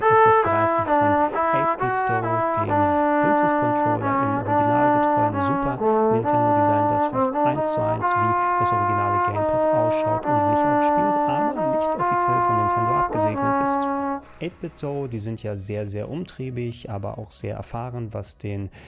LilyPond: \new Staff \with { instrumentName = "trombone" } { \time 4/4 \tempo 4 = 135 a'4 e'4 d'4 e'4 | fis'4 e'4 d'2~ | d'4 cis'4 d'2 | cis'4 a4 d'2 |
c'8 d'8 dis'4 f'2~ | f'4 dis'2 d'4~ | d'2 dis'4 f'4~ | f'4. dis'8 cis'2 | }